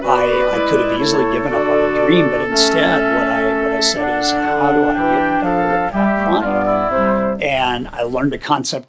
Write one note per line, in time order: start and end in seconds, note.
0.00 0.51 B3
0.00 0.50 F#4
0.00 0.98 B4
0.00 0.98 D5
0.50 0.99 G#3
0.50 1.47 E4
0.98 1.48 A3
0.98 4.94 A4
0.98 1.47 C#5
1.47 2.48 D3
1.47 2.45 F#4
1.47 2.47 D5
2.46 3.94 A3
2.46 3.94 C#4
2.46 3.96 E5
3.94 4.43 D4
3.94 5.90 D4
3.94 4.93 F#5
4.43 4.92 D3
4.93 5.41 E3
4.93 5.43 G4
4.93 5.42 G5
5.41 5.90 F3
5.41 5.92 A4
5.41 5.91 F5
5.90 6.14 G3
5.90 6.41 G3
5.90 6.39 G4
5.90 6.41 E5
6.14 6.39 A3
6.39 6.88 G2
6.39 6.92 B3
6.39 6.64 F4
6.39 6.90 D5
6.65 7.39 E4
6.88 7.37 C3
6.88 7.42 G3
6.88 7.40 C5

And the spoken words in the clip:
i i could have easily given up on the dream but instead what i what i said is how do i get better at flying? And i learned a concept